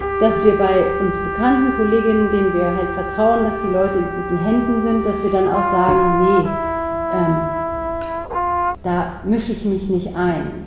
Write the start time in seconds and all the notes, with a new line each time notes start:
0.00 G4
5.53 F4
6.44 E4
8.33 F4